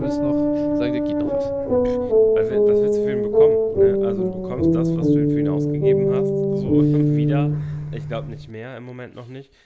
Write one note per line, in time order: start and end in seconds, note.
0.00 1.25 D4
1.25 1.67 C#4
1.69 2.09 B3
2.09 2.50 A3
2.50 3.32 G#3
3.32 3.73 A3
3.75 4.17 G3
4.17 4.58 F#3
4.58 5.00 E3
5.00 5.80 D3
5.80 6.64 G3
6.67 7.50 D3